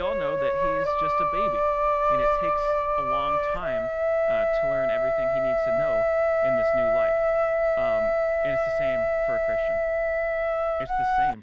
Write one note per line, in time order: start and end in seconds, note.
0.00 0.85 C#5
0.85 3.58 D5
3.61 10.86 E5
10.86 11.31 F#5